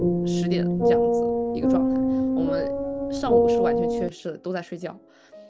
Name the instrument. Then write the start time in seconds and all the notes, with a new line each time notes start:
tuba
0.00 F3
0.79 A#3
1.62 C4
2.44 C#4
3.27 A#3